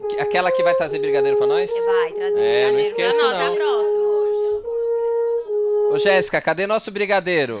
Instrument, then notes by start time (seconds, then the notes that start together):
horn
0.00 G#4
0.43 C5
0.87 G#4
1.67 A#4
2.11 G#4
2.91 A#4
3.36 G#4
4.64 A#4
5.45 G#4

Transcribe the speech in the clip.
Que- Aquela que vai trazer brigadeiro pra nós? É, Vai trazer É, não brigadeiro esqueço, pra nós, não. a próxima. Hoje, ela falou, eu queria ter mandado hoje. Ô, Jéssica, cadê nosso brigadeiro?